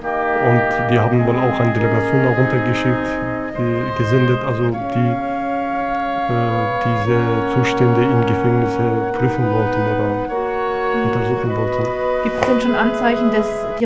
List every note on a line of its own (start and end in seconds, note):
0.00 1.16 D#3
0.00 1.17 A#3
0.00 1.16 G4
0.00 4.71 D#5
1.16 1.75 G#3
1.16 1.76 C4
1.16 3.52 G#4
1.77 2.34 A#3
1.77 2.37 C#4
2.34 3.51 C4
2.34 3.53 D#4
3.53 4.71 G#3
3.53 7.06 G#4
3.53 4.72 C5
4.71 6.46 C#4
4.71 9.13 C#5
4.71 7.06 F5
6.46 7.04 B3
7.04 9.39 A#3
7.04 9.12 C#4
7.04 11.45 F#5
9.13 10.30 D#4
9.13 10.28 B4
9.39 10.27 B3
10.28 11.47 A#3
10.28 12.64 F#4
10.28 11.45 C#5
11.45 12.66 B3
11.45 13.80 B4
11.45 12.63 D#5
12.64 13.80 G#3
12.64 13.80 G#4
12.64 13.80 E5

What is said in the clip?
und die haben wohl auch eine Delegation darunter geschickt, die, gesendet, also die äh, diese Zustände in Gefängnisse prüfen wollten oder mhm. untersuchen wollten. Gibt es denn schon Anzeichen, dass die